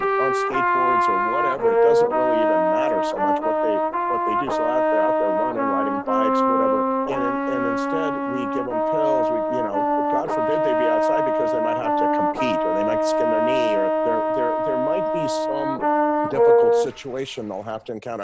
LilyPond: \new Staff \with { instrumentName = "trombone" } { \time 4/4 \tempo 4 = 114 g'4 f'2 ais4 | dis'2 d'8 dis'4 f'8~ | f'8 dis'2 cis'4 c'8~ | c'4. cis'2~ cis'8~ |
cis'8 dis'2 d'4 dis'8~ | dis'2~ dis'8 d'4 dis'8~ | dis'1~ | dis'2 d'4 ais4 | }